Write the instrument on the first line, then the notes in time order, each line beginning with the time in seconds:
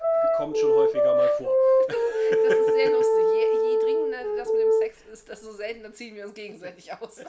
horn
0.00 E5
0.50 A4
0.94 D5
1.43 C5
1.90 A#4
2.11 A4
4.20 G#4
4.45 A4